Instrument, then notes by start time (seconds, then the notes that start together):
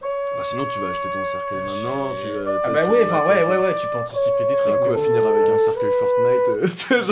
horn
0.01 C#5
2.45 D5
4.12 C#5
4.94 A4
5.75 B4